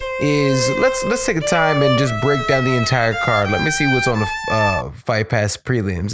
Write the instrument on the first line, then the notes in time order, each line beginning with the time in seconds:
violin
0.00 C5
1.40 D5
2.06 E5
3.11 F5
3.44 G5
4.14 A5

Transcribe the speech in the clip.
is let's let's take a time and just break down the entire card. Let me see what's on the uh, Fight Pass prelims.